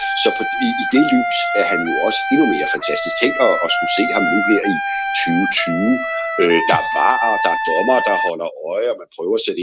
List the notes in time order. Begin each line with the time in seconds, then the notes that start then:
0.00 G5
0.94 F5
1.85 G5
2.81 E5
3.68 F5
4.62 G5
5.56 E5
6.49 A5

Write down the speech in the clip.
Så på, i, i det lys er han jo også endnu mere fantastisk. Tænk at, at skulle se ham nu her i 2020, Øh, der er varer, der er dommer, der holder øje, og man prøver at sætte